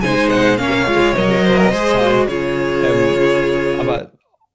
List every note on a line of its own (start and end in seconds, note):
0.00 0.59 G#3
0.00 0.57 D#4
0.00 0.60 C5
0.00 0.28 G#5
0.29 0.57 F#5
0.57 0.86 A#3
0.57 0.85 C#4
0.57 1.44 C#5
0.57 1.14 F5
0.86 1.15 G#3
0.86 1.14 F4
1.16 1.72 F#3
1.16 1.72 A#4
1.16 2.27 D#5
1.44 1.57 C5
1.57 1.70 A#4
1.70 2.27 G#3
1.70 2.00 G#4
1.70 2.26 C5
2.00 2.28 F#4
2.27 3.97 C#3
2.27 3.98 F4
2.27 3.98 G#4
2.27 3.97 C#5